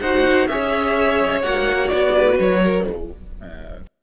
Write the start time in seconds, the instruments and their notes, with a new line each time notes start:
0.00 cello D#4, viola F#4, violin C5 F#5
0.48 cello C#4, viola G#4, violin C#5 E5
1.42 cello A#3, viola F#4, violin F#5
1.88 cello B3, violin D5
2.14 violin B4
2.38 cello F#3, violin C#5
2.63 violin A#4